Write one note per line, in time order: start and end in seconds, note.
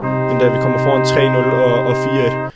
0.00 2.50 C3
0.00 2.50 D#4
0.00 2.50 G4
0.00 2.50 C5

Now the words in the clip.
men da vi kommer foran 3-0 og, og 4-1,